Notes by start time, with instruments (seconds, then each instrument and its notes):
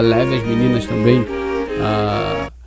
0.00 cello A#3, viola F4, violin A#4 C#5
0.23 cello G#3
0.43 cello G3, viola D#4, violin D#5
0.85 cello G#3, violin G#4 C5
1.26 cello A#3, viola C#4, violin G4 A#4
1.66 cello C4, viola D#4, violin G#4
2.08 cello A#3, viola F4, violin A#4 C#5
2.28 viola C#4